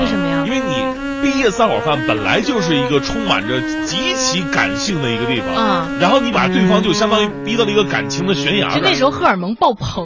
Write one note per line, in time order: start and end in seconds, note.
0.01 0.47 C#4
0.47 0.95 C4
0.95 1.44 C#4
1.47 1.94 A#3
1.94 2.17 D#4
2.17 2.41 C#4
2.44 2.93 B3
2.93 3.41 C#4
3.41 3.90 D#4
3.91 4.38 C4
4.38 4.86 C#4
4.90 5.37 A#3
5.37 5.83 C4
5.83 6.32 C#4
6.35 6.84 F#3
6.84 7.30 G#3
7.30 9.25 C#3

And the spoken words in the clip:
为什么呀？因为你。毕业散伙饭本来就是一个充满着极其感性的一个地方啊，然后你把对方就相当于逼到了一个感情的悬崖。就那时候荷尔蒙爆棚。